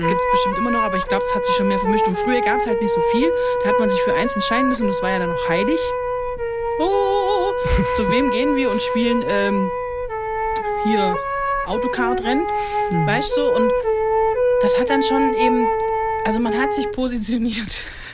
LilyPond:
\new Staff \with { instrumentName = "flute" } { \time 4/4 \tempo 4 = 113 b'4 cis''4 b'4. a'8 | gis'4 ais'4 b'2 | cis''4 b'2. | ais'4 b'2.~ |
b'2. a'4 | gis'4 cis''4 b'8 fis'8 gis'4~ | gis'4 b'4 a'4 b'4 | a'2. gis'4 | }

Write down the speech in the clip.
Mhm. Gibt es bestimmt immer noch, aber ich glaube, es hat sich schon mehr vermischt. Und früher gab es halt nicht so viel. Da hat man sich für eins entscheiden müssen und das war ja dann noch heilig. Oh, zu wem gehen wir und spielen ähm, hier Autokart-Rennen, Mhm. weißt du? Und das hat dann schon eben, also man hat sich positioniert